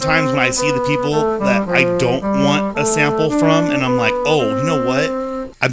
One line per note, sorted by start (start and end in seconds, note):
0.00 0.55 C4
0.55 1.10 B3
1.11 1.38 A3
1.39 1.65 G3
1.65 2.20 F3
2.20 2.73 G3
2.73 3.28 A3
3.28 3.83 D4
3.84 4.37 B3
4.37 5.47 C4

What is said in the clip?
times when I see the people that I don't want a sample from, and I'm like, oh, you know what? I've